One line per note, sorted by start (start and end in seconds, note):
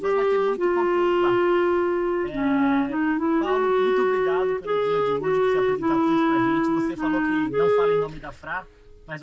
0.00 0.57 G4
0.57 2.30 F4
2.31 2.89 C#4
2.89 3.18 D#4
3.18 3.44 E4
3.44 4.59 F#4
4.64 5.20 G#4
5.20 5.78 F#4
5.78 6.94 E4
6.94 7.49 D#4
7.49 8.07 G#4